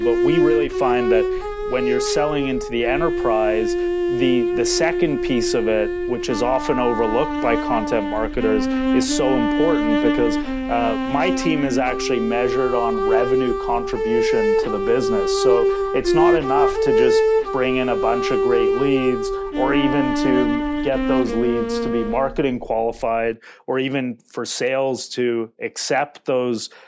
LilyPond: \new Staff \with { instrumentName = "viola" } { \time 4/4 \tempo 4 = 86 f'4 fis'4 gis'2 | f'1~ | f'4 d'2. | c'4 d'2 c'4~ |
c'4 g'2. | a'4 g'2 f'8 g'8 | a'4 g'2. | d'2 c'8 ais4. | }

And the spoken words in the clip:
But we really find that when you're selling into the enterprise, the the second piece of it, which is often overlooked by content marketers, is so important because uh, my team is actually measured on revenue contribution to the business. So it's not enough to just bring in a bunch of great leads or even to get those leads to be marketing qualified or even for sales to accept those